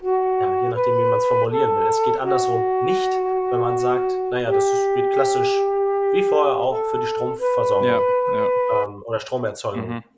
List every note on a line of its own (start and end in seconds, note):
0.00 0.73 F#4
0.73 1.47 B4
1.48 2.19 A4
2.19 4.41 F#4
4.44 6.66 G4
6.66 7.39 A4
7.39 8.86 B4